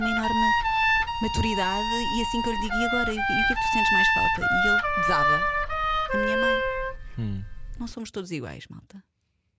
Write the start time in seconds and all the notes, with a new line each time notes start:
0.00 F5
0.22 A#5
0.64 A5
1.06 A#5
2.70 F5
3.16 G5
3.55 A5
4.40 F5
4.82 D5
5.68 D#5
6.08 C5